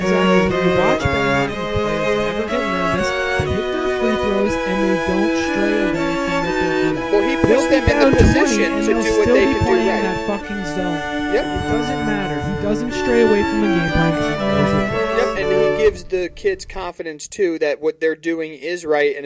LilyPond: <<
  \new Staff \with { instrumentName = "violin" } { \time 4/4 \tempo 4 = 121 cis''4 dis''4 f''4 dis''4~ | dis''4 e''4 fis''4 dis''4~ | dis''4 gis''2. | a''2 gis''2~ |
gis''2 a''2~ | a''4 fis''2.~ | fis''2 a''4. g''8~ | g''8 fis''8 e''2 d''4 | }
  \new Staff \with { instrumentName = "violin" } { \time 4/4 ais'4 c''4 cis''4 c''4~ | c''4 cis''2 b'4~ | b'1 | cis''4 b'2.~ |
b'4 cis''2.~ | cis''4 a'2.~ | a'1 | d''2 cis''4 a'4 | }
  \new Staff \with { instrumentName = "viola" } { \time 4/4 fis'2 gis'2~ | gis'2 fis'2~ | fis'4 e'2.~ | e'4 fis'4 e'2~ |
e'1~ | e'4 d'2.~ | d'2 fis'4 e'4 | d'4 b'4 a'8 g'8 fis'4 | }
  \new Staff \with { instrumentName = "cello" } { \time 4/4 fis4 f8 dis8 cis4 gis4~ | gis4 cis'4 ais4 b4~ | b4 e'2 d'4 | cis'4 dis'4 e'2 |
dis'4 cis'4 a2~ | a4 d'2 d4~ | d2 d'4 cis'4 | b8 a8 g4 a4 d4 | }
>>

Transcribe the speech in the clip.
Exactly. When you watch Boeheim, the players never get nervous. They hit their free throws and they don't stray away from what they're good at. Well, he puts be them in the position and to they'll do what still they be can do playing right. that fucking zone. Yep. It doesn't matter. He doesn't stray away from the game plan because he knows it works. Yep, and he gives the kids confidence too that what they're doing is right, and